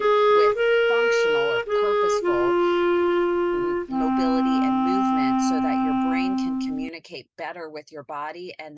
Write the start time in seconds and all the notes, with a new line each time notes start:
0.00 G#4
0.55 A#4
1.66 G#4
2.21 F4
3.88 C4